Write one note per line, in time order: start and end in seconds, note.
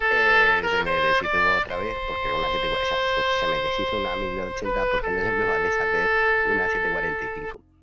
0.00 0.63 A4
0.63 0.84 A#4
0.85 1.23 C5
1.23 1.65 D5
1.69 4.63 C5
4.64 5.02 B4
5.02 7.54 A4